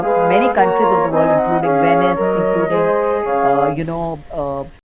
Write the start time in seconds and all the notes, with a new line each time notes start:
0.00 G#3 G#4 B4 F5
0.55 A#3 F#4 C#5 A#5
0.81 F4
1.11 C4 D#4 D#5 G#5
1.37 F#5
1.61 C#4 G#4 C#5 F5
2.15 F#3 A#4 D#5
2.69 G#3 G#4 C5
3.21 C#3 C#5 F5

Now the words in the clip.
many countries of the world including venice including uh, you know uh,